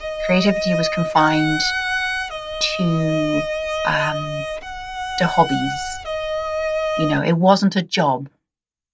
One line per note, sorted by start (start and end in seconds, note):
0.00 1.14 D#5
1.14 2.30 F#5
2.30 4.60 D#5
4.61 6.04 F#5
6.04 7.19 D#5